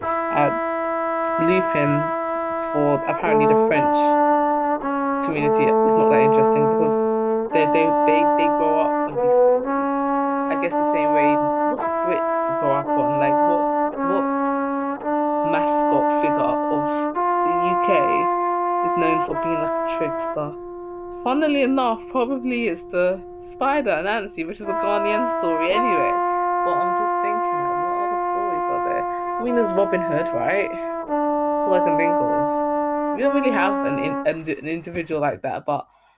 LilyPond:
\new Staff \with { instrumentName = "trombone" } { \time 4/4 \tempo 4 = 56 e'2. a8 d'8~ | d'8 cis'8 a2 d'4~ | d'8 b8 cis'4 d'4 e'4 | d'4 cis'4 d'2 |
f'2 e'4 f'4~ | f'2. e'4 | f'2.~ f'8 e'8~ | e'4 d'2 cis'4 | }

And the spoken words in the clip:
Uh, Lupin for apparently the French community is not that interesting because they they they they grow up on these stories. I guess the same way what do Brits grow up on? Like what what mascot figure of the UK is known for being like a trickster? Funnily enough, probably it's the Spider Nancy, which is a Ghanaian story anyway. But I'm just thinking, like, what other stories are there? I mean, there's Robin Hood, right? That's all I can think of. We don't really have an an, an individual like that, but